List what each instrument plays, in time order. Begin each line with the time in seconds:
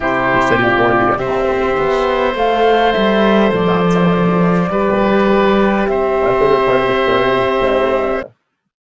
0.00 cello C3, horn E4, oboe G4, flute C5
0.61 horn F4, flute D5
1.16 cello C4, horn G4, oboe C5, flute E5
1.77 cello B3
2.34 cello A3, horn A4, flute F5
2.92 cello G3, flute E5
3.51 cello F3, flute D5
4.69 cello G3, horn G4, oboe B4
5.87 cello C4, oboe C5, flute E5